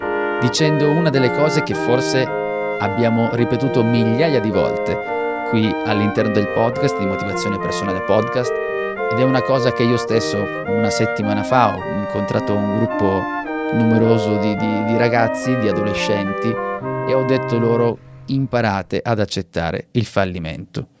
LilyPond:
<<
  \new Staff \with { instrumentName = "trumpet" } { \time 4/4 \tempo 4 = 107 ais'4 dis''4 f''4 g''4 | f''2 g''2 | f''2 g''4 dis''4 | f''4. dis''8 d''4 dis''4 |
f''8 dis''8 d''4 dis''4 f''4 | g''8 gis''8 ais''2 a''4 | g''4 f''2 dis''4 | d''2 c''2 | }
  \new Staff \with { instrumentName = "horn" } { \time 4/4 f'4 ais'4 gis'4 g'4 | c''4 ais'2. | c''4 ais'2 c''4~ | c''4 ais'8 a'8 ais'2 |
c''4 ais'4.~ ais'16 c''16 d''4 | dis''4 d''4 dis''4. f''8 | ais'4 c''4 d''4. c''8~ | c''4 b'4 g'2 | }
  \new Staff \with { instrumentName = "trombone" } { \time 4/4 d'4 dis'4 d'4 dis'4~ | dis'4 d'4 dis'2~ | dis'4 d'4 dis'8 f'8 g'4 | c'4 f'2 g'4 |
f'2 g'4 ais'4 | dis'8 f'8 g'2 f'4 | dis'2 d'4 dis'8 g'8 | gis'8 d'8 g'8 f'8 dis'2 | }
  \new Staff \with { instrumentName = "tuba" } { \time 4/4 gis4 g4 f4 dis4 | gis4 ais4 dis8 f8 g4 | gis4 ais4 dis'8 d'8 c'8 ais8 | a8 g8 f4 ais4 a8 g8 |
a4 ais4 dis4 ais4 | c'4 g4 c'4 d'4 | dis'4 a4 b4 c'4 | f4 g4 c2 | }
>>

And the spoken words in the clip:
dicendo una delle cose che forse abbiamo ripetuto migliaia di volte qui all'interno del podcast, di Motivazione Personale Podcast, ed è una cosa che io stesso una settimana fa ho incontrato un gruppo numeroso di, di, di ragazzi, di adolescenti, e ho detto loro imparate ad accettare il fallimento.